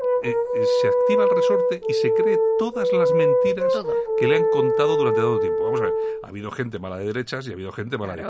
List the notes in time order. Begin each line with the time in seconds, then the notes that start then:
0.00 B4
0.23 A#4
0.45 B4
1.82 A4
2.72 B4
3.58 C5
3.83 A#4
4.05 A4